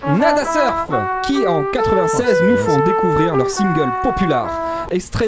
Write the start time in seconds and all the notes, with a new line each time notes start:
0.01 C#4
0.19 D4
0.43 E4
0.91 F#4
1.34 G4
1.77 A4
2.22 B4
2.65 A4
3.31 G4
3.56 F#4
4.43 E4